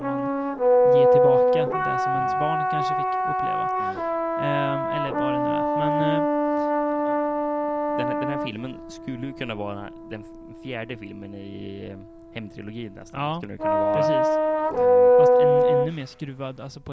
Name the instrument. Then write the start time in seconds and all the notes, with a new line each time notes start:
trombone
0.00 C#4
0.57 B3
1.71 F#4
3.96 E4
5.11 D4
8.50 E4
13.60 D#4
14.74 B3